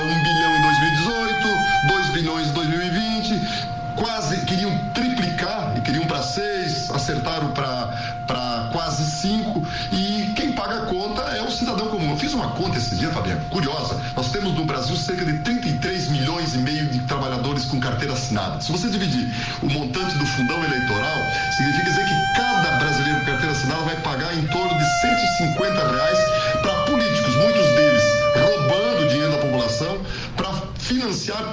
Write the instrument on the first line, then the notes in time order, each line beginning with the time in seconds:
violin
0.00 G#5
1.09 G5
2.24 F5
19.97 G5
24.47 F5
25.56 D#5
26.65 D5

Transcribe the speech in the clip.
um bilhão em 2018, 2 bilhões em 2020, quase queriam triplicar e queriam para seis, acertaram para quase cinco e quem paga a conta é o cidadão comum. Eu fiz uma conta esse dia, Fabiano, curiosa. Nós temos no Brasil cerca de 33 milhões e meio de trabalhadores com carteira assinada. Se você dividir o montante do fundão eleitoral, significa dizer que cada brasileiro com carteira assinada vai pagar em torno de 150 reais para políticos, muitos deles roubando dinheiro da população para financiar